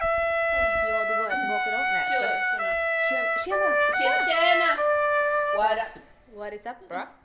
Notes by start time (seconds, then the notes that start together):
0.00 E5
1.29 F#5
2.58 E5
3.50 D5
3.92 F#5
4.32 E5
4.76 D5